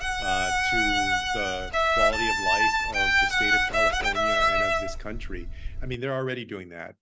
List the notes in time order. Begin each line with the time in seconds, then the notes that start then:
0.00 F#5
1.73 E5
2.12 A5
2.93 G5
3.30 F#5
3.73 E5
3.92 F#5
4.04 G5
4.14 E5